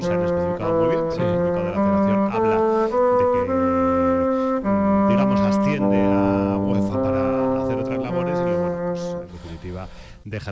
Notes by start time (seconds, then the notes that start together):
0.00 F3
0.60 E3
1.16 F3
1.74 G3
2.31 A3
2.89 B3
3.46 C4
4.62 G3
5.75 G2
6.90 C3
8.08 F3